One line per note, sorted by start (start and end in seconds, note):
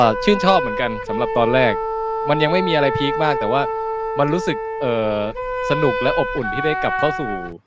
0.00 1.06 B4
1.06 5.34 A4
5.34 6.41 B4
6.41 7.49 F#4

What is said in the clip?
ชื่นชอบเหมือนกันสำหรับตอนแรกมันยังไม่มีอะไรพีคมาก แต่ว่ามันรู้สึกเอ่อสนุกและอบอุ่นที่ได้กลับเข้าสู่